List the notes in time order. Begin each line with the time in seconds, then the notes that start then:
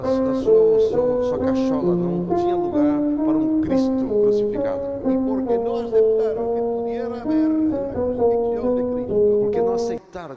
0.02 C4
0.44 A3
0.92 B3
1.39 C4
1.81 F3
2.30 F4
2.72 D4
3.17 D#4
3.68 C4
4.08 G#3
4.55 C#4
5.03 C4
5.45 A#3
5.90 A3
6.36 A#3
7.24 D#4
7.70 C#4
7.94 B3
8.18 A#3
8.62 B3
9.09 G#3
9.54 A#3